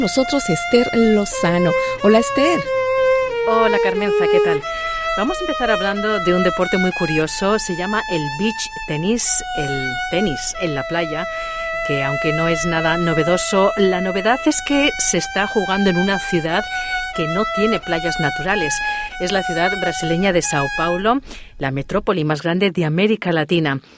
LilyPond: \new Staff \with { instrumentName = "violin" } { \time 4/4 \tempo 4 = 91 f''2 c''4 cis''4 | c''4 ais'4 gis'4 e''4 | dis''4 e''4 fis''8 gis''8 a''4~ | a''2 fis''2 |
e''1~ | e''2 fis''4 g''4~ | g''4 fis''4 e''4 fis''4 | gis''4 fis''2 gis''4 | }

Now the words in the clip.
nosotros Esther Lozano. Hola Esther. Hola Carmenza, ¿qué tal? Vamos a empezar hablando de un deporte muy curioso, se llama el beach tenis, el tenis en la playa, que aunque no es nada novedoso, la novedad es que se está jugando en una ciudad que no tiene playas naturales. Es la ciudad brasileña de Sao Paulo, la metrópoli más grande de América Latina.